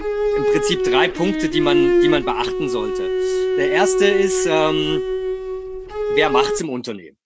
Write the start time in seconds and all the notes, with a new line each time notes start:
0.00 G#4
0.72 F#4
1.15 D#4
1.52 F4
2.21 F#4
5.90 G#4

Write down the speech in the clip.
im Prinzip drei Punkte, die man, die man beachten sollte. Der erste ist, ähm, wer macht's im Unternehmen?